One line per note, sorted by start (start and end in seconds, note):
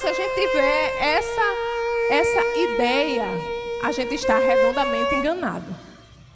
0.00 1.05 C5
1.05 4.21 A#4
4.21 4.73 C5
4.73 5.26 C#5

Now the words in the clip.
se a gente tiver essa, essa ideia, a gente está redondamente enganado.